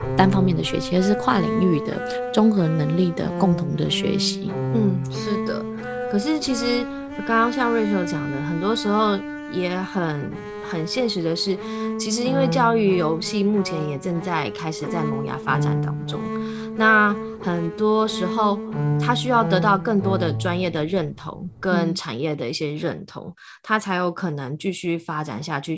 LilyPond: \new Staff \with { instrumentName = "double bass" } { \time 4/4 \tempo 4 = 93 c4 c'8 b8 a4 b4 | c'4 f4 g4 c4 | a4 b4 cis'4 d'4~ | d'1 |
gis2 a4 e4 | a8 gis8 fis4 gis4 a4 | d4 a4 b8 a8 gis4 | a4 d4 e4 a,4 | }